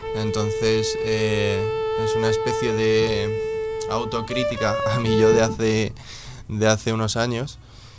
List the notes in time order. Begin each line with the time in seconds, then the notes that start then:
0.00 A4
4.28 D5
4.55 C#5
5.04 A4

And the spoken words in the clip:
Entonces es una especie de autocrítica a mí yo de hace, de hace unos años.